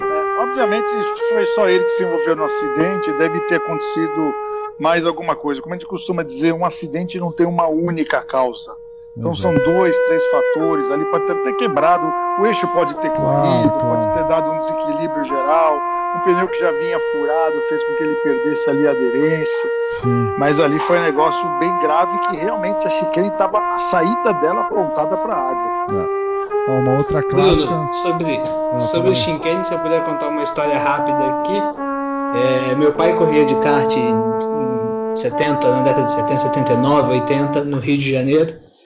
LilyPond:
\new Staff \with { instrumentName = "trombone" } { \time 4/4 \tempo 4 = 51 g'8 gis'8 ais'4 gis'2 | ais'1 | b'4 g'4 f'4 dis'4~ | dis'4 f'4 ais'2~ |
ais'4 g'4 f'4 dis'4 | f'4 dis'8 f'8 g'8 gis'8 g'8 f'8 | dis'4 e'4 d'4 cis'4 | a2 d'2 | }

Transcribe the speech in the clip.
né? Obviamente foi só ele que se envolveu no acidente, deve ter acontecido mais alguma coisa. Como a gente costuma dizer, um acidente não tem uma única causa. Então Exato. são dois, três fatores. Ali pode ter até quebrado, o eixo pode ter claro, corrido, claro. pode ter dado um desequilíbrio geral. Um pneu que já vinha furado fez com que ele perdesse ali a aderência. Sim. Mas ali foi um negócio bem grave que realmente a chicane estava a saída dela apontada para a árvore. É. Ó, uma outra clássica. Bruno, sobre, ah, sobre o chicane, se eu puder contar uma história rápida aqui. É, meu pai corria de kart em 70, na década de 70, 79, 80, no Rio de Janeiro,